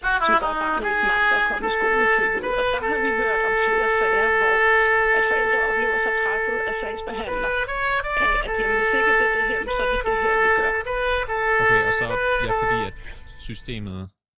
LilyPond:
\new Staff \with { instrumentName = "oboe" } { \time 4/4 \tempo 4 = 149 fis'8 e'8 dis'4 gis'2 | a'2 b'4 a'4~ | a'1~ | a'1~ |
a'2 b'4 cis''4 | d''4 a'2. | b'4 a'2 b'4 | a'2 b'4 a'4 | }